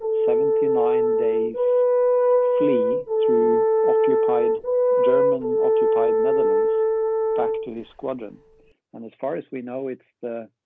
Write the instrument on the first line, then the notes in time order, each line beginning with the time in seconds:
horn
0.00 A4
1.53 B4
3.07 A4
4.63 B4
5.41 A4